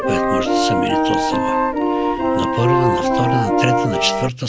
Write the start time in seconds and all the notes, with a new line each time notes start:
0.00 C4 G4 C5 D#5
0.43 D4 F4 A#4 F5
0.88 D#4 G5
1.30 C4 C5 A5
1.72 D4 F4 A#4 A#5
2.17 C4 E4 C5
2.56 F4 A5
3.01 C4 E4 G5
3.21 A#4
3.44 D4 F4 F5
3.86 G3 G4 E5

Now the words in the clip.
която може да се мени този завой. На първа, на втора, на трета, на четвърта